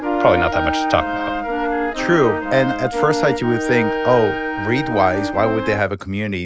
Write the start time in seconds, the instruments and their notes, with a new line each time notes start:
0.00 bassoon D4, clarinet F4, oboe A#4, flute F5
0.48 bassoon D#4, clarinet D#4, flute G5
0.96 bassoon G#3, oboe C5, flute F5
1.43 bassoon A#3, clarinet D4, oboe A#4
1.71 oboe G#4
1.92 bassoon C4, clarinet D#4, oboe G4, flute D#5
2.20 bassoon A#3
2.40 bassoon G#3, oboe C5, flute F5
2.91 bassoon A#3, clarinet D4, oboe A#4
3.39 bassoon D#3, clarinet D#4, flute G5
4.86 bassoon D#4
5.11 bassoon D4
5.32 bassoon C4, oboe C5
5.59 flute G#5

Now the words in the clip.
probably not that much to talk about. True. And at first sight, you would think, oh, Readwise, why would they have a community?